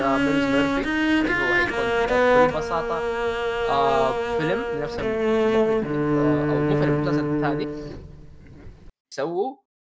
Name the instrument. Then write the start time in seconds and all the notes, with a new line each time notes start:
cello
0.00 C#4
0.84 D#4
1.27 F4
1.69 A#3
2.08 B3
2.49 A#3
5.01 A3
5.82 D3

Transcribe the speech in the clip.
ميلز ميرفي اللي هو حيكون د- بكل بساطة. آه فيلم من نفس المخرجين آه أو مو فيلم مسلسل ثاني. سووا